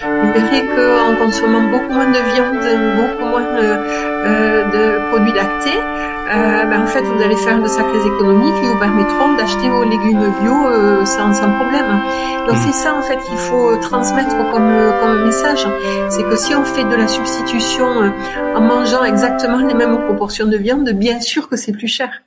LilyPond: <<
  \new Staff \with { instrumentName = "flute" } { \time 4/4 \tempo 4 = 95 fis''4 a''2 g''4~ | g''4 fis''2.~ | fis''2 g''4 ais''4 | a''8 ais''16 b''16 ais''4 a''4 ais''4 |
g''1~ | g''4 a''4 g''4 f''4 | e''4 d''4 c''2~ | c''4 d''4 e''4 d''4 | }
  \new Staff \with { instrumentName = "oboe" } { \time 4/4 a'2. d''4 | e''4 d''2.~ | d''1 | dis''4 d''2. |
c''1~ | c''2 b'8 c''8 d''4~ | d''8 c''4 b'8 g'2~ | g'1 | }
  \new Staff \with { instrumentName = "clarinet" } { \time 4/4 d'8 e'8 fis'4 e'4 b'4 | a'1~ | a'2 d'4 g'4~ | g'2 f'2 |
e'1~ | e'4 f'8 e'8 d'4 g'4~ | g'4. f'8 e'2~ | e'4 d'4 c'4 d'4 | }
  \new Staff \with { instrumentName = "bassoon" } { \time 4/4 d4 d'4 cis'4 b4 | cis'4 d'2.~ | d'2 ais8 a8 g4 | c'4 g4 d'4 g4 |
c'1~ | c'4 f4 g8 a8 b4 | c'4 g4 c2~ | c4 b4 c'4 b4 | }
>>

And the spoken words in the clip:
Vous verrez qu'en consommant beaucoup moins de viande, beaucoup moins euh, euh de produits lactés, ben en fait vous allez faire de sacrées économies qui vous permettront d'acheter vos légumes bio sans, sans, problème. Donc mmh. c'est ça en fait qu'il faut transmettre comme comme message, c'est que si on fait de la substitution en mangeant exactement les mêmes proportions de viande, bien sûr que c'est plus cher.